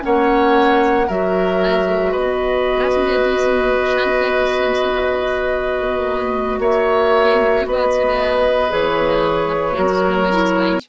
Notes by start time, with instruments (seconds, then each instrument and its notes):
0.00 bassoon A#3, clarinet C#4, oboe C#5, flute F#5
1.07 bassoon F#3, clarinet F#4, oboe A#4, flute E5
2.11 bassoon B3, oboe B4, flute D#5
6.59 bassoon A#3, oboe C#5, flute E5
7.65 bassoon B3, oboe B4, flute D#5
8.70 bassoon E3, clarinet G#4, flute C#5
9.73 bassoon F#3, clarinet F#4, oboe A#4
10.31 clarinet E4